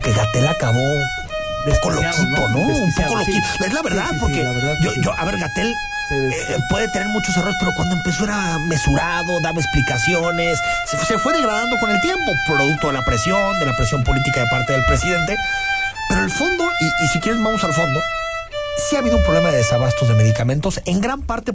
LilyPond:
\new Staff \with { instrumentName = "violin" } { \time 4/4 \tempo 4 = 94 dis''4 fis''4 dis''4 fis''4 | gis''2 fis''2 | gis''2 fis''2~ | fis''4 gis''2 g''4 |
f''4 e''4 f''4 g''4 | e''2 f''4 e''8 f''8 | g''4 a''8 g''8 f''4 e''4~ | e''4 d''2. | }